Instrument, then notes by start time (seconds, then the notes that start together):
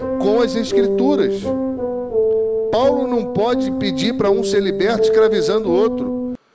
tuba
0.00 C4
0.70 G3
1.43 C4
1.77 B3
2.10 A3
2.82 B3
3.51 C4
4.23 G3
4.96 A3
5.65 B3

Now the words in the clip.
com as Escrituras. Paulo não pode pedir para um ser liberto escravizando o outro.